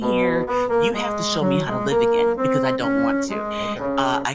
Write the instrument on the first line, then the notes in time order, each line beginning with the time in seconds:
bassoon
0.01 B2
0.46 B3
0.69 A#3
0.93 G#3
1.40 F#3
1.67 G#3
1.89 A#3
2.36 C4
2.79 C#4
3.29 G#3
3.78 C#3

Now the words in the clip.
here, you have to show me how to live again because I don't Mm. want to. Okay. Uh, I